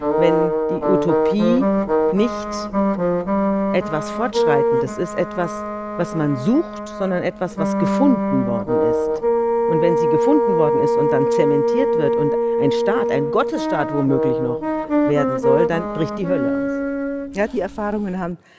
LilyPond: \new Staff \with { instrumentName = "bassoon" } { \time 4/4 \tempo 4 = 111 dis4. d8 dis8 f8 g8 dis8 | gis4 g8 f8 g4 gis4 | ais4 gis2.~ | gis2 g2 |
dis4 ais2.~ | ais1~ | ais4 dis'4 dis4 dis'8 d'8 | c'8 ais8 gis4 cis'2 | }